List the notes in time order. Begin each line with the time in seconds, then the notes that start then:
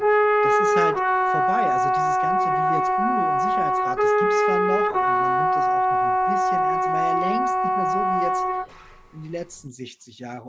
0.00 G#4
0.94 F#4
3.97 G#4
4.93 F#4